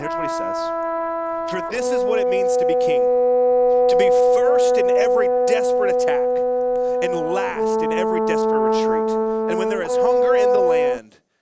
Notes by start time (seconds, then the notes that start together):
0.00 E4
1.76 B3
7.52 A3
9.84 B3